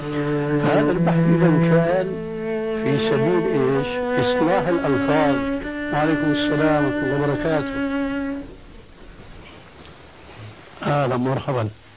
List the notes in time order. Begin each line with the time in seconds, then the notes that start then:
0.00 D3
0.94 E3
1.88 A3
3.73 B3
4.67 C#4
5.62 D4
7.47 C#4